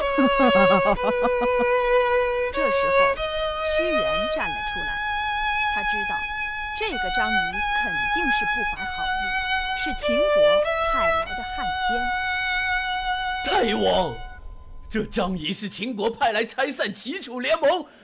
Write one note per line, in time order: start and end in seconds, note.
0.00 0.94 C#5
0.95 2.51 B4
2.53 3.16 C#5
3.16 4.39 D#5
4.39 6.89 G#5
6.91 7.52 F#5
7.52 8.76 G#5
8.76 10.01 F#5
10.02 10.64 D5
10.64 11.26 E5
11.26 14.38 F#5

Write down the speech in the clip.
这时候，屈原站了出来，他知道这个张仪肯定是不怀好意，是秦国派来的汉奸。大王，这张仪是秦国派来拆散齐楚联盟。